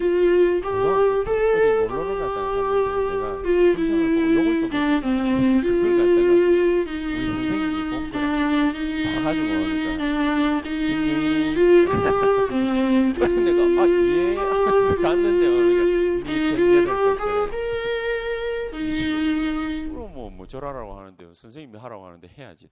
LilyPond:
\new Staff \with { instrumentName = "viola" } { \time 4/4 \tempo 4 = 96 f'4 g'4 a'4 g'4~ | g'4. f'8 e'4. d'8 | c'4 f'2 dis'4~ | dis'4 d'4 dis'2 |
d'4 dis'4. f'8 g'4 | c'4 f'2 g'4 | f'2 dis'8 f'8 g'8 gis'8 | ais'2 dis'2 | }